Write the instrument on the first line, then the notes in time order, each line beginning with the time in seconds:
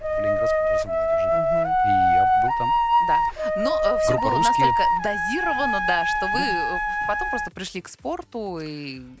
flute
0.00 D#5
0.85 E5
1.64 F#5
2.47 A#5
3.36 D#5
4.17 A#5
4.98 G#5